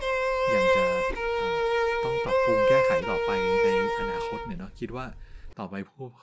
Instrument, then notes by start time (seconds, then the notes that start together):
violin
0.00 C5
1.15 A#4
2.26 C5
3.01 A#4